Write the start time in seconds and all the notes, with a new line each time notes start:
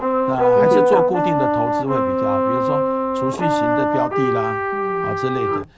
0.00 C4
0.39 B3
1.12 D4
1.86 C4
3.40 D4
4.11 G4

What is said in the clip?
那还是做固定的投资会比较好，比如说储蓄型的标的啦，嗯，好之类的。